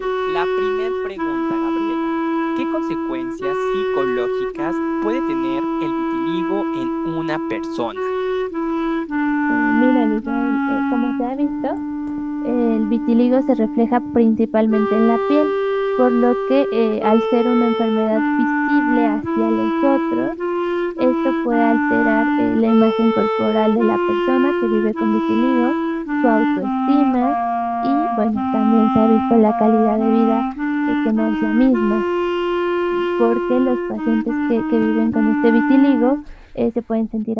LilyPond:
\new Staff \with { instrumentName = "clarinet" } { \time 4/4 \tempo 4 = 53 fis'4 e'2 fis'4 | e'2. fis'8 e'8 | d'4 cis'4 d'2~ | d'4 g'2 a'4 |
d'4 e'4 f'8 e'8 d'4 | a'4 f'4 e'4 d'8 c'8 | ais4 c'4 ais8 c'8 d'8 dis'8 | f'2 dis'16 d'16 dis'8 d'4 | }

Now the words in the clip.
La primer pregunta, Gabriela. ¿Qué consecuencias psicológicas puede tener el vitiligo en una persona? Eh, mira, Misael, eh, como se ha visto, el vitiligo se refleja principalmente en la piel, por lo que eh, al ser una enfermedad visible hacia los otros, esto puede alterar la imagen corporal de la persona que vive con vitiligo, su autoestima y bueno, también se ha visto la calidad de vida eh, que no es la misma, porque los pacientes que, que viven con este vitiligo se pueden sentir